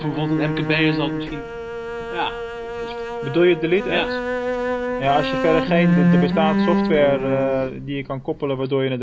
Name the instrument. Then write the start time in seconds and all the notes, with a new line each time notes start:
cello
0.00 D#3
1.29 A#3
3.77 B3
5.06 C4
5.66 F3
6.31 G3
6.96 C3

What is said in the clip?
Voor bijvoorbeeld een MKB'er zal het misschien... Ja, Bedoel je delete ads? Ja, als je verder geen, er bestaat software eh, die je kan koppelen waardoor je het